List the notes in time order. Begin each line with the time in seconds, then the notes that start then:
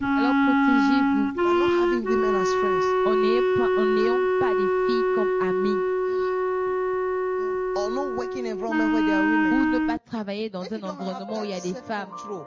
0.00 C#4
1.35 F4
2.02 F#4
8.68 D#4